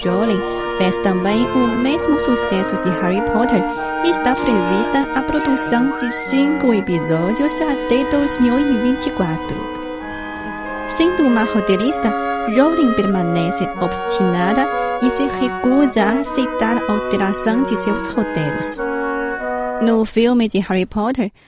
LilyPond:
<<
  \new Staff \with { instrumentName = "flute" } { \time 4/4 \tempo 4 = 96 d''2 c''4 d''4 | dis''4 f''4 g''4 gis''4 | fis''1~ | fis''1 |
gis''2 dis''4 f''4 | dis''4 f''4 fis''4 f''4 | fis''4. e''8 dis''2 | cis''4 b'4 cis''4 dis''4 | }
  \new Staff \with { instrumentName = "oboe" } { \time 4/4 ais'2 c''4 ais'4~ | ais'8 a'8 ais'2.~ | ais'2. b'4~ | b'1~ |
b'4 c''2 cis''4 | dis''4 cis''2.~ | cis''2 b'2 | ais'4 gis'4 fis'2 | }
  \new Staff \with { instrumentName = "clarinet" } { \time 4/4 f'1 | dis'4 d'4 dis'4 f'4 | dis'2 cis'4 dis'4~ | dis'1~ |
dis'2 gis'2~ | gis'2 ais'4 gis'4 | fis'4. cis'8 dis'8 e'8 fis'4~ | fis'8 e'8 dis'4 cis'4 b4 | }
  \new Staff \with { instrumentName = "bassoon" } { \time 4/4 ais,4 ais4 a4 ais4 | c'4 ais4 dis'4 d'4 | dis'2 fis4 b4~ | b1 |
gis2. cis'4 | c'4 cis'4 fis8 ais8 cis'8 b8 | ais8 fis8 gis8 ais8 b4 b,4 | fis4 gis4 ais4 b4 | }
>>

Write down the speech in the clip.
Rowling fez também o mesmo sucesso de Harry Potter e está prevista a produção de cinco episódios até 2024. Sendo uma roteirista, Rowling permanece obstinada e se recusa a aceitar a alteração de seus roteiros. No filme de Harry Potter,